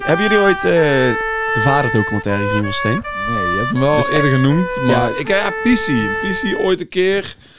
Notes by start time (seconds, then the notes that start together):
0.00 G4
0.74 A4
2.27 B4
2.62 C#5
3.03 D5
3.75 C#5
4.48 B4
5.24 A4